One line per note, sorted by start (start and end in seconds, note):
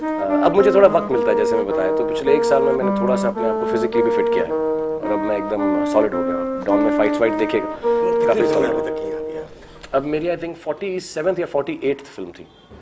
0.00 0.27 D#4
0.27 0.55 D4
0.57 0.84 C4
0.84 1.10 G#3
1.10 1.66 A#3
1.67 2.23 D#3
2.24 2.79 A#3
2.80 3.34 G3
3.34 3.89 A3
3.91 4.46 A#3
4.46 5.01 D#3
5.01 5.56 D#4
5.56 6.10 D4
6.10 6.66 C4
6.68 7.23 D4
7.23 7.78 D#4
7.81 8.36 A#3
8.36 9.47 D#3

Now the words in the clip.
अब मुझे थोड़ा वक्त मिलता है जैसे मैं बताया। तो पिछले एक साल में मैंने थोड़ा सा अपने आप को फिजिकली भी फिट किया है। और अब मैं एकदम सॉलिड हो गया। डाउन में फाइट्स वाइट देखेगा काफ़ी सॉलिड हैं अब मेरी आई थिंक फोर्टी सेवन्थ या फोर्टी एट्थ फ़िल्म थी।